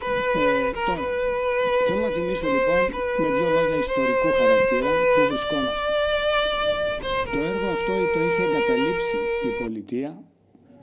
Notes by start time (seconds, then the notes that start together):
0.01 B4
0.74 A#4
0.97 B4
2.41 C5
2.92 B4
3.87 C5
4.81 B4
5.30 D5
7.02 C5
7.25 A#4